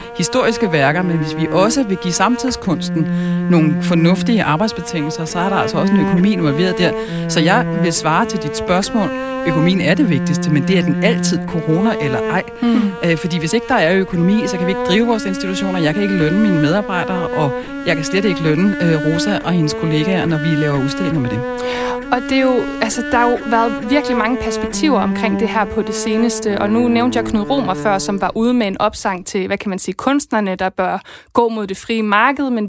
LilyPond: \new Staff \with { instrumentName = "cello" } { \time 4/4 \tempo 4 = 68 ais4 dis4 ais4 f4~ | f4 ais4 a8 g8 a4 | e4 a4 c'4 f4~ | f4 a4 ais2 |
b4 cis'4 d'4 b4 | cis'4 d'4 a4 d'8 cis'8 | b4 cis'4 d'8 cis'8 b8 a8 | g4 a4 a,4 d4 | }